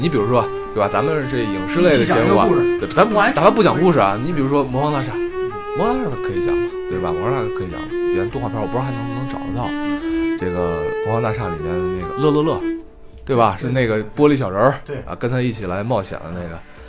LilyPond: \new Staff \with { instrumentName = "viola" } { \time 4/4 \tempo 4 = 150 g'2 gis'4 d'4~ | d'4 dis'4 f'4 dis'4~ | dis'2.~ dis'8. cis'16~ | cis'16 dis'8 f'8 fis'8 gis'4. fis'8 f'16~ |
f'8. fis'2~ fis'8 dis'8 f'16~ | f'8. cis'2.~ cis'16 | d'4 e'4 a'2~ | a'8 gis'8 fis'4 g'4 fis'8 e'8 | }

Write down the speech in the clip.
你比如说，对吧？咱们是影视类的节目啊，对，咱不，咱们不讲故事啊。你比如说《魔方大厦》，《魔方大厦》可以讲嘛，对吧？《魔方大厦》可以讲，演动画片，我不知道还能不能找得到。这个《魔方大厦》里面的那个乐乐乐，对吧？是那个玻璃小人儿，对啊，跟他一起来冒险的那个，